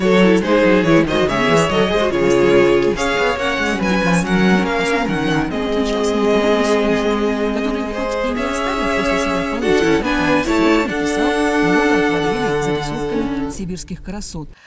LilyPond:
<<
  \new Staff \with { instrumentName = "violin" } { \time 4/4 \tempo 4 = 142 cis''4 c''4 cis''8 dis''8 e''4 | dis''4 cis''2 f''4 | fis''4 gis''4 fis''4 f''4 | fis''4 dis''2.~ |
dis''2.~ dis''8. e''16~ | e''2~ e''8. fis''4 gis''16~ | gis''8. a''4 fis''2~ fis''16~ | fis''1 | }
  \new Staff \with { instrumentName = "violin" } { \time 4/4 a'4 gis'4. c''8 cis''4~ | cis''8 c''8 gis'2 cis''4~ | cis''4 b'4 ais'2~ | ais'4 gis'2.~ |
gis'2~ gis'8. c''4 cis''16~ | cis''2~ cis''8. a'4 b'16~ | b'8. cis''4 a'2~ a'16~ | a'1 | }
  \new Staff \with { instrumentName = "viola" } { \time 4/4 fis'8 e'8 dis'4 e'8 fis'8 gis'4 | a'8 gis'16 fis'16 f'2 gis'4 | cis'1~ | cis'4 c'2.~ |
c'2~ c'8. gis'4~ gis'16~ | gis'2~ gis'8. fis'8 e'8 d'16~ | d'8. e'4 d'2~ d'16~ | d'2. cis'4 | }
  \new Staff \with { instrumentName = "cello" } { \time 4/4 fis4 gis8 fis8 e8 dis8 cis8 e8 | fis8 gis8 cis2 cis'8 b8 | ais8 gis8 fis8 f8 fis4 ais4 | dis4 gis2.~ |
gis2.~ gis8. cis'16~ | cis'2~ cis'8. d'8 cis'8 b16~ | b8. a4 d'2~ d'16~ | d'4 d2. | }
>>